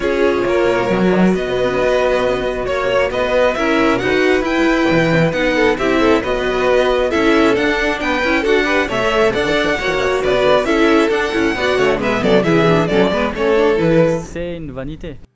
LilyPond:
<<
  \new Staff \with { instrumentName = "violin" } { \time 4/4 \tempo 4 = 135 cis''2. dis''4~ | dis''2 cis''4 dis''4 | e''4 fis''4 g''2 | fis''4 e''4 dis''2 |
e''4 fis''4 g''4 fis''4 | e''4 fis''2 d''4 | e''4 fis''2 e''8 d''8 | e''4 d''4 cis''4 b'4 | }
  \new Staff \with { instrumentName = "violin" } { \time 4/4 gis'4 ais'2 b'4~ | b'2 cis''4 b'4 | ais'4 b'2.~ | b'8 a'8 g'8 a'8 b'2 |
a'2 b'4 a'8 b'8 | cis''4 d''4 cis''4 b'4 | a'2 d''8 cis''8 b'8 a'8 | gis'4 a'8 b'8 a'2 | }
  \new Staff \with { instrumentName = "viola" } { \time 4/4 f'2 fis'2~ | fis'1 | e'4 fis'4 e'2 | dis'4 e'4 fis'2 |
e'4 d'4. e'8 fis'8 g'8 | a'2 fis'2 | e'4 d'8 e'8 fis'4 b4 | e'8 d'8 cis'8 b8 cis'8 d'8 e'4 | }
  \new Staff \with { instrumentName = "cello" } { \time 4/4 cis'4 ais4 fis4 b4~ | b2 ais4 b4 | cis'4 dis'4 e'4 e4 | b4 c'4 b2 |
cis'4 d'4 b8 cis'8 d'4 | a4 d'4 ais4 b4 | cis'4 d'8 cis'8 b8 a8 gis8 fis8 | e4 fis8 gis8 a4 e4 | }
>>